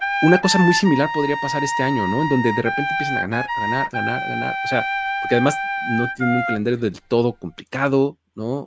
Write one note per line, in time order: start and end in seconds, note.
0.00 0.41 G5
0.42 0.84 A5
0.84 2.64 A#5
2.64 3.26 G5
3.30 3.48 G#5
3.48 3.89 A#5
3.93 6.19 G5
6.19 6.60 F5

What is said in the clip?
una cosa muy similar podría pasar este año, ¿no? En donde de repente empiezan a ganar, a ganar, a ganar, a ganar. O sea, porque además no tienen un calendario del todo complicado, ¿no?